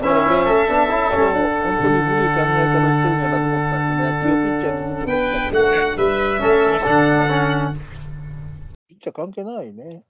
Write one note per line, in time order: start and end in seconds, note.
0.00 0.44 C#4
0.00 0.68 C#4
0.00 0.44 E4
0.00 1.33 E5
0.44 0.68 A3
0.44 5.07 A4
0.68 0.90 B3
0.68 0.89 D4
0.89 1.12 C#4
0.89 1.11 E4
1.11 1.32 A3
1.11 1.33 C#4
1.32 1.76 D4
1.32 6.38 D4
1.32 5.06 F#5
1.80 4.21 D3
4.21 4.63 D4
4.63 5.05 C#4
5.05 5.49 B3
5.05 5.52 B4
5.05 5.50 G5
5.50 5.95 A3
5.50 5.97 F#4
5.50 5.97 F#5
5.97 6.41 G3
5.97 6.41 B4
5.97 6.85 E5
6.38 6.85 A3
6.38 6.82 C#4
6.38 7.73 A4
6.83 7.74 D3
6.83 7.28 D4
6.83 7.75 F#5
7.29 7.73 C#4